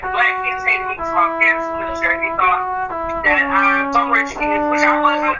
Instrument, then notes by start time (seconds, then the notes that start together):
trombone
0.02 F#4
0.98 E4
2.41 F#4
2.89 E4
3.25 D4
3.37 C#4
4.39 D4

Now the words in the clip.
The black kids hated me because my parents were military. They thought that I'm some rich kids, which I wasn't.